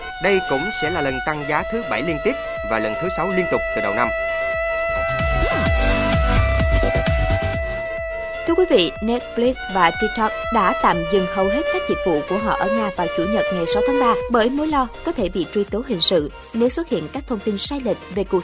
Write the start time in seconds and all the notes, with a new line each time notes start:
0.00 F#5
1.39 E5
9.54 F#5
10.23 E5
10.91 D5
12.27 C#5
12.99 D5
13.64 B4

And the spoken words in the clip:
Đây cũng sẽ là lần tăng giá thứ 7 liên tiếp và lần thứ 6 liên tục từ đầu năm. Thưa quý vị, Netflix và TikTok đã tạm dừng hầu hết các dịch vụ của họ ở Nga vào Chủ nhật ngày 6 tháng 3 bởi mối lo có thể bị truy tố hình sự nếu xuất hiện các thông tin sai lệch về cuộc